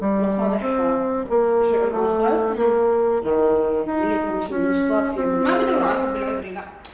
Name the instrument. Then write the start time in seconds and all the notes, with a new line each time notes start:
bassoon
0.00 G3
0.60 C4
1.29 A#3
1.91 A3
2.57 A#3
3.23 D#3
3.85 D#4
4.50 C#4
5.15 C4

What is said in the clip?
مصالحها شيء آخر. مم. يعني نيتها مش مش صافية من ما بدوروا على الحب العذري لا.